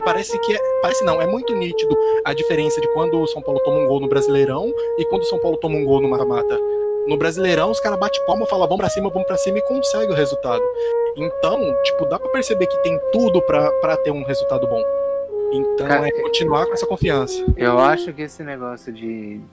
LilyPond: \new Staff \with { instrumentName = "horn" } { \time 4/4 \tempo 4 = 106 a'8 ais'8 c''4. ais'8 a'4 | ais'2 c''4 gis'4 | ais'2 gis'2~ | gis'4 cis''2~ cis''8 dis''8 |
cis''2~ cis''8 b'8 ais'8. c''16 | cis''4. c''8 cis''4 c''4~ | c''4 cis''2 gis'4 | ais'2 gis'8 fis'8 f'4 | }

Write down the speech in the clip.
parece que é, parece não, é muito nítido a diferença de quando o São Paulo toma um gol no Brasileirão e quando o São Paulo toma um gol no mata-mata. No Brasileirão, os caras batem palma, falam vamos pra cima, vamos pra cima e consegue o resultado. Então, tipo, dá para perceber que tem tudo para ter um resultado bom. Então Cara, é continuar com essa confiança. Eu acho que esse negócio de,